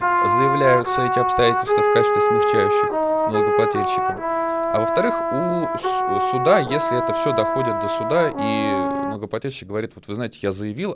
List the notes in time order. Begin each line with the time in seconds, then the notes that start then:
0.00 F4
0.84 F#4
1.67 G#4
2.91 D#4
3.33 G#4
3.74 F#4
4.16 E4
5.83 F#4
6.69 E4
8.33 C#4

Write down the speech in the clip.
заявляются эти обстоятельства в качестве смягчающих налогоплательщикам. А во-вторых, у суда, если это все доходит до суда, и налогоплательщик говорит, вот вы знаете, я заявил,